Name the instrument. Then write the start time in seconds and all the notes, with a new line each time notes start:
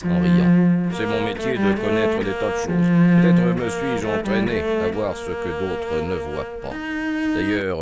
cello
0.03 F3
0.90 A#3
1.37 A3
1.55 G3
1.76 A3
2.23 A#3
2.68 F3
3.58 A#3
4.03 A3
4.24 G3
4.49 A3
4.93 A#3
6.70 D#4